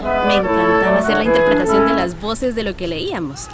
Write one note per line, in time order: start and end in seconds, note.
0.00 0.41 G#3
0.00 0.43 B3
0.00 0.42 B4
0.00 0.22 E5
0.23 0.42 D5
0.42 0.82 A3
0.42 0.82 E4
0.42 1.03 A4
0.42 0.83 C#5
0.82 1.03 F#3
0.82 1.23 A3
0.82 1.03 D5
1.03 1.24 D3
1.03 1.23 F#4
1.03 1.23 C#5
1.23 1.63 E3
1.23 1.44 E4
1.23 1.65 G#4
1.23 1.61 B4
1.44 1.65 D4
1.61 2.04 A2
1.61 2.05 C#4
1.61 2.02 A4
1.67 2.08 E4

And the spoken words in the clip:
me encantaba hacer la interpretación de las voces de lo que leíamos.